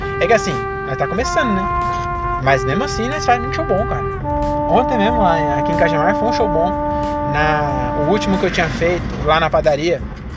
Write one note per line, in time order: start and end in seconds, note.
0.00 1.20 G4
1.22 2.43 F4
2.44 4.21 G4
4.21 8.45 D4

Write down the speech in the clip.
É que assim, nós tá começando, né? Mas mesmo assim, nós faz muito show bom, cara. Ontem mesmo, lá aqui em Cajamar, foi um show bom. Na, o último que eu tinha feito, lá na padaria,